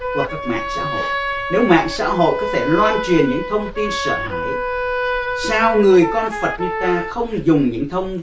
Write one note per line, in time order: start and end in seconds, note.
0.00 0.28 B4
0.28 1.99 C#5
2.00 3.71 B4
3.74 4.30 C#5
4.30 6.01 B4
6.01 6.29 A4
6.29 6.58 G#4
6.58 7.15 A4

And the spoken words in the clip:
qua các mạng xã hội. Nếu mạng xã hội có thể loan truyền những thông tin sợ hãi, sao người con phật như ta không dùng những thông